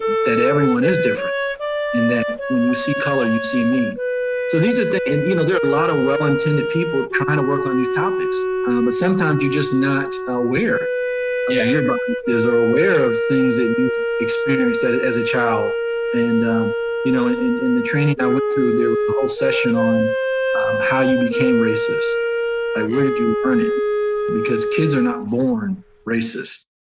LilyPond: \new Staff \with { instrumentName = "clarinet" } { \time 4/4 \tempo 4 = 76 a'4 b'8 cis''8 d''4 cis''4~ | cis''4 b'2 ais'4~ | ais'4 fis'2.~ | fis'4. b'2 ais'8~ |
ais'1~ | ais'2. gis'4~ | gis'8 ais'8 c''2 ais'4~ | ais'4 gis'2. | }